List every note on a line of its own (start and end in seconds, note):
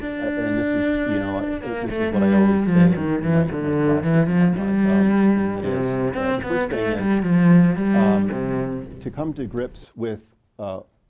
0.00 1.61 D4
1.61 1.88 A#3
1.90 2.12 A3
2.12 2.66 G3
2.66 2.93 F3
2.95 3.22 D#3
3.22 3.49 E3
3.51 4.03 D3
4.03 4.27 E3
4.27 4.53 F3
4.57 5.63 G3
5.63 6.14 C3
6.14 6.40 C4
6.42 6.69 B3
6.71 6.98 A3
6.99 7.22 G3
7.22 7.76 F3
7.76 8.29 G3
8.31 8.85 C3